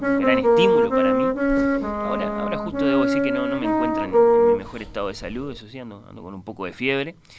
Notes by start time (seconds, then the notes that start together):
0.00 C#4
0.21 C4
0.42 A#3
0.89 C4
1.34 C#4
1.81 G#3
2.71 C#4
3.61 D#4
4.11 A#3